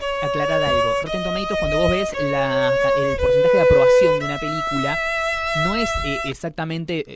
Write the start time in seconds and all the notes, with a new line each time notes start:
0.00 C#5
1.06 D#5
2.13 C#5
3.18 B4
4.20 E5